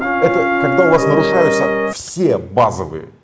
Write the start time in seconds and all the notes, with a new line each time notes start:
0.00 C#4 F4 F5
0.97 G3 A#4 D#5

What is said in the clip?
Это когда у вас нарушаются все базовые